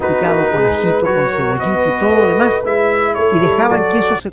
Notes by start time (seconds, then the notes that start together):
0.00 B3 D#4 F#4 B4
0.26 A#3
0.52 G#3 G#4
0.81 B4
1.04 F#3 F#4 C#5
1.31 A#4
1.59 B3 B4 D#5
2.10 A3
2.64 G#3 E4 E5
3.14 A3 A4 C#5
3.42 G3
3.69 F#3 F#4 D5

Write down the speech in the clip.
picado con ajito, con cebollita y todo lo demás, y dejaban que eso se